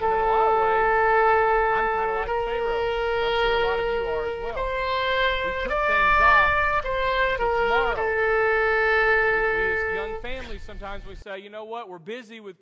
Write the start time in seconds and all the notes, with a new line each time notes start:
0.00 A4
2.26 A#4
4.55 C5
5.69 D5
6.83 C5
7.38 A#4
7.96 A4